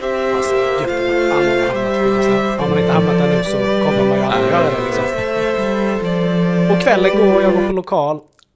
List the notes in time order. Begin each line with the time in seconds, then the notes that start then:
0.00 C4 G4 C5 E5
0.45 A#3
0.83 A3 F4 F5
1.71 G3 G4 E5
2.57 F3 A4 D5
3.43 G3 G4 B4
4.30 C4 C5 E5
4.71 B3
5.12 A3 A4
5.57 G3
6.01 F3 D5
6.86 G3 G4 B4
7.30 F4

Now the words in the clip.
fasen vad gött att man aldrig hamnat i fyllecell. Har man inte hamnat där nu så kommer man ju aldrig Nej, göra det liksom. Och kvällen går, jag går på lokal.